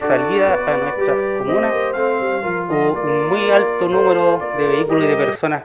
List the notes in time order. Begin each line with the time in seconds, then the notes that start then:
0.00 D4 F#4 A4 D5
0.48 B3 B4
0.96 G3 G4
1.44 C4 C5 D#5
1.71 A#3
1.92 A3 C4 F5
2.20 G3
2.42 F3 F4 A#4
2.69 A4 D#5
2.93 A#3 A#4 D5
3.89 A3 C5
4.39 A#3 A#4 D5
4.66 A3
4.86 G3 G4 D#5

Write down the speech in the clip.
salida a nuestras comunas, un muy alto número de vehículos y de personas